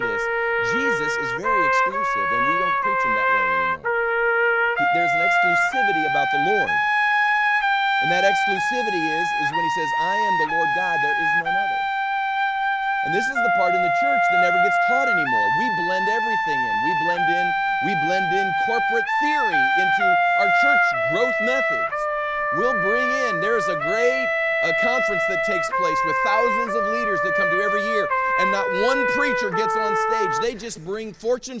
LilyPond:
\new Staff \with { instrumentName = "trumpet" } { \time 4/4 \tempo 4 = 63 ais'4. c''8 cis''4 c''4 | ais'4 f''4 g''4 gis''4 | g''4 gis''4 ais''4 gis''4 | g''2 f''2 |
a''2 g''2 | a''8 g''8 f''4 e''4 d''4~ | d''4 e''2 c''4 | d''4. c''8 b'4 a'4 | }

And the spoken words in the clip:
this. Jesus is very exclusive, and we don't preach him that way anymore. He, there's an exclusivity about the Lord. And that exclusivity is, is when he says, I am the Lord God, there is none other. And this is the part in the church that never gets taught anymore. We blend everything in. We blend in, we blend in corporate theory into our church growth methods. We'll bring in, there's a great a conference that takes place with thousands of leaders that come to every year, and not one preacher gets on stage. They just bring Fortune